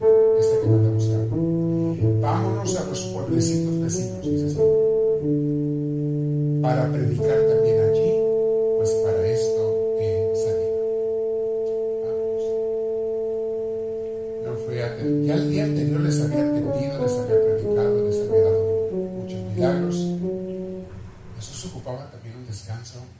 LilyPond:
\new Staff \with { instrumentName = "tuba" } { \time 4/4 \tempo 4 = 92 a4 a,4 e4 a,4 | fis4 e4 fis8 d8 a4 | d2. a4~ | a1~ |
a1~ | a2. d4~ | d4 d'8 cis'8 b8 a8 gis4 | a4 fis4 f4 fis4 | }